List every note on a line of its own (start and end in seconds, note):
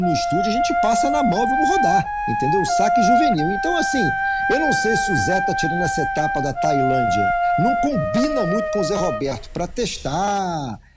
0.00 1.35 F5
1.35 2.02 G5
2.03 2.68 G#5
2.68 3.35 F5
3.36 6.54 G5
6.54 7.89 F5
7.90 9.25 D#5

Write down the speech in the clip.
no estúdio, a gente passa na mão e vamos rodar, entendeu? Saque juvenil. Então, assim, eu não sei se o Zé tá tirando essa etapa da Tailândia. Não combina muito com o Zé Roberto para testar,